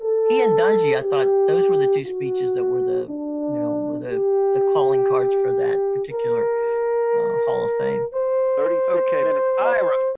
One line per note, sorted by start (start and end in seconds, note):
0.00 1.00 A4
1.00 2.02 G4
2.04 3.06 F#4
3.07 4.08 D4
4.08 6.10 G4
6.10 8.12 A#4
8.12 10.16 C5